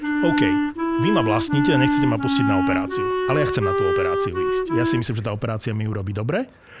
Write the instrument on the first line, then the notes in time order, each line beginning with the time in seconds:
clarinet
0.00 D4
0.75 E4
1.46 D4
2.16 C#4
2.87 F#4
3.58 G4
4.31 F#4
4.66 E4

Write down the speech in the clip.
OK, vy ma vlastníte a nechcete ma pustiť na operáciu, ale ja chcem na tú operáciu ísť. Ja si myslím, že tá operácia mi urobí dobre